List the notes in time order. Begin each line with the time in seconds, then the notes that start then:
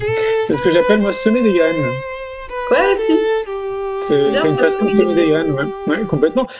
0.00 A4
0.53 B4
0.99 C5
2.49 B4
2.97 A4
3.46 G4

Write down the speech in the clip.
C'est ce que j'appelle, moi, semer des graines. Ouais, si. C'est une façon de semer des graines, ouais. ouais. complètement.